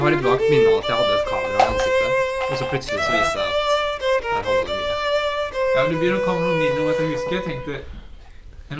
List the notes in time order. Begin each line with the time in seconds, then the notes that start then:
0.00 F4
0.21 G4
0.38 A4
0.82 D5
1.24 C5
2.87 D5
2.97 E5
3.36 D5
4.00 C5
4.22 A#4
4.44 C5
4.67 D5
5.52 C5
5.92 B4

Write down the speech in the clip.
har et vagt minne av at jeg hadde et kamera i ansiktet. Og så plutselig så viste jeg at der havna det mye. Ja, men Det begynner å komme noen minner om at jeg husker. Jeg tenkte men